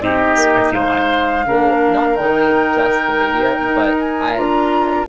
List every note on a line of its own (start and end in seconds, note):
0.00 0.36 C4
0.00 1.45 D#4
0.00 0.73 G4
0.00 0.72 D#5
0.36 0.72 A#3
0.72 1.46 G#3
0.72 1.45 C5
0.72 2.16 F5
1.46 2.20 A#3
1.46 2.17 D4
1.46 5.06 A#4
2.16 3.63 D#3
2.16 4.34 D#4
2.16 3.97 G5
3.63 4.35 D#4
3.99 4.33 G#5
4.33 5.06 D4
4.33 5.06 F4
4.33 5.05 A#5